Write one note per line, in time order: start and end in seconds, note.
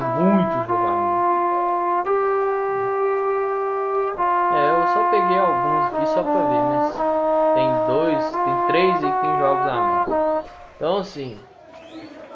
0.00 0.67 E4
0.67 2.05 F4
2.05 4.14 G4
4.17 5.92 F4
5.92 6.23 D#4
6.23 6.93 D4
6.96 8.32 D#4
8.32 9.02 F4
9.02 9.71 F#4
9.72 10.07 F4
10.09 10.44 D#4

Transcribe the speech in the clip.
muito jogamento. É, eu só peguei alguns aqui só pra ver, mas tem dois, tem três e tem jogos a menos. Então assim,